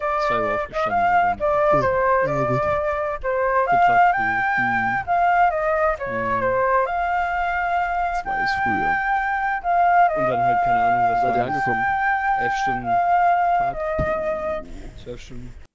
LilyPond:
\new Staff \with { instrumentName = "flute" } { \time 4/4 \tempo 4 = 131 d''4. dis''8 f''4 d''4 | c''4 d''2 c''4 | f''4 g''2 f''4 | dis''4 cis''4 c''4 f''4~ |
f''2 g''2~ | g''4 f''4 dis''8 f''4.~ | f''4 g''2. | f''2 dis''2 | }